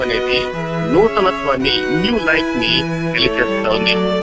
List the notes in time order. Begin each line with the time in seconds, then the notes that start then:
0.00 B3 F#4 B4 D#5
0.52 E3 G#4 E5
1.06 C#4 C#5
1.59 D#4 F#4 B4 F#5
2.10 E4 G#5
2.66 E3
3.14 A3 C#5
3.20 A4
3.47 G3
3.68 F#3 A3 D5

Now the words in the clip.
అనేది నూతనత్వాన్ని న్యూ లైఫ్ని తెలియజేస్తా ఉంది.